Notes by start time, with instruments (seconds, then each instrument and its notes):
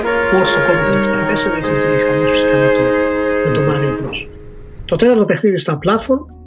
0.00 double bass A#3, cello F4, trumpet A#4, violin C#5
0.43 double bass G#3
0.82 double bass G3, cello D#4
1.21 double bass D#3
1.61 double bass G#3, trumpet G#4, violin C5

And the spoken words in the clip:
Port στο Commodore 64, έχει γίνει χαμός φυσικά με το, με το Mario Bros. Το τέταρτο παιχνίδι στα platform